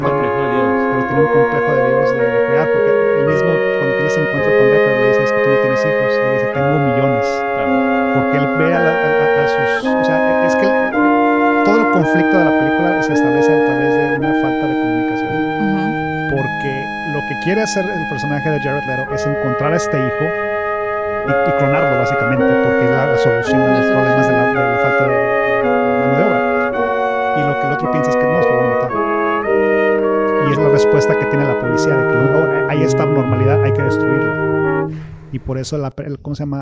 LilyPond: <<
  \new Staff \with { instrumentName = "trumpet" } { \time 4/4 \tempo 4 = 55 cis''2. dis''4~ | dis''2 f''2 | g''4 gis''4 f''4 g''4 | gis''4 g''2 gis''4~ |
gis''4. dis''2 f''8~ | f''8 fis''4 gis''4 f''8 dis''8 f''8~ | f''8 fis''4 dis''4 cis''8 dis''8 cis''8 | b'4 ais'4 gis'4 ais'4 | }
  \new Staff \with { instrumentName = "horn" } { \time 4/4 gis'4 ais'8 c''8 cis''2 | c''2 cis''2~ | cis''4 c''4 ais'2~ | ais'2. c''4~ |
c''2.~ c''8 cis''8~ | cis''4. dis''4 cis''4.~ | cis''4. b'4 e'8 dis'4 | gis'4 g'4 gis'4. g'8 | }
  \new Staff \with { instrumentName = "trombone" } { \time 4/4 f'2 ais'2 | gis'1 | ais'4 dis'4 f'4 dis'4 | ais4 dis'2.~ |
dis'4. gis'2~ gis'8~ | gis'8 ais'4 gis'2~ gis'8~ | gis'8 fis'2 gis'8 ais'4 | dis'2.~ dis'8. cis'16 | }
  \new Staff \with { instrumentName = "tuba" } { \time 4/4 cis'8 c'8 ais4. gis8 fis4 | gis2 cis'4 c'4 | ais4 c'4 d'4 dis'4 | d'4 dis'4 dis4 gis4~ |
gis2.~ gis8 cis'8~ | cis'8 c'8 ais8 c'4 cis'4 b8~ | b8 ais4 b8 ais8 gis8 g4 | gis4 dis8 cis8 c8 gis,8 dis4 | }
>>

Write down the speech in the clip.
humano. complejo de Dios. pero tiene un complejo de Dios de, de crear, porque él mismo cuando tiene ese encuentro con Deckard le dice es que tú no tienes hijos y él dice tengo millones, Claro. porque él ve a, la- a- a sus, o sea, es que él- eh, todo el conflicto de la película se establece a través de una falta de comunicación, porque lo que quiere hacer el personaje de Jared Leto es encontrar a este hijo y, y clonarlo básicamente, porque es la, la solución a la los problemas de la, solución. de la falta de, de- de- mano de obra. Y lo que el otro piensa es que no, es que lo van a matar. Y es la respuesta que tiene la policía de que lo- oh, hay esta abnormalidad, hay que destruirla. Y por eso, la, el- ¿cómo se llama?